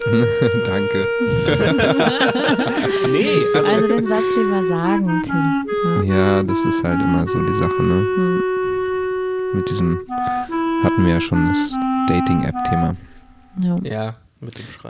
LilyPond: \new Staff \with { instrumentName = "clarinet" } { \time 4/4 \tempo 4 = 149 ais'1~ | ais'2. g'4 | gis'2 fis'2 | e'8 dis'8 cis'4 gis'4 fis'4 |
e'4 cis'4 fis'2~ | fis'1~ | fis'4 b4 e'2 | d'4 c'2 b4 | }